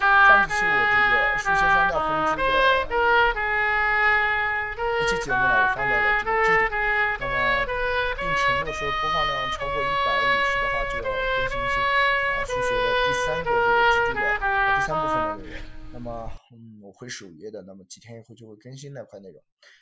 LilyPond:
\new Staff \with { instrumentName = "oboe" } { \time 4/4 \tempo 4 = 125 g'4 gis'2 g'4 | dis'4 c''4 ais'4 gis'4~ | gis'2 ais'4 fis'4 | gis'4 a'4 gis'4 cis''4 |
b'4 cis''4 dis''2 | cis''2. c''4 | cis''2 b'2 | ais'4. gis'8 g'4 dis'4 | }